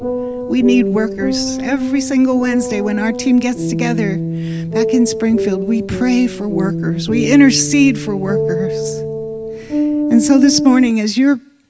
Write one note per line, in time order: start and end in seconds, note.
0.00 0.59 B3
0.60 1.19 G3
1.20 2.37 C4
2.38 3.55 B3
3.55 4.71 E3
4.71 5.29 A3
5.32 5.89 G3
5.89 6.48 F#3
6.48 7.07 E3
7.09 8.26 D3
8.26 9.69 A3
9.69 10.87 D4